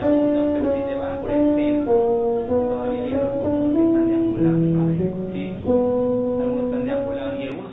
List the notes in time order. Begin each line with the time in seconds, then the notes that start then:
0.00 D4
0.62 C#4
1.27 D4
1.86 A#3
2.48 B3
3.12 C#4
3.43 D4
3.73 E4
4.37 E3
4.97 F#3
5.66 B3
6.86 C#4